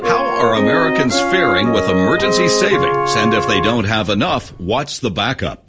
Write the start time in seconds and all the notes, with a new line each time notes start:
0.00 A#3 F4 A#4 C#5
0.53 C4 D#4 G#4 D#5
0.80 F#4
1.08 C#4 F4 F5
1.60 F#3 A#4 D#5
2.18 G#3 C4 G#4
2.70 C#3 F4 C#5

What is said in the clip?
How are Americans faring with emergency savings? And if they don't have enough, what's the backup?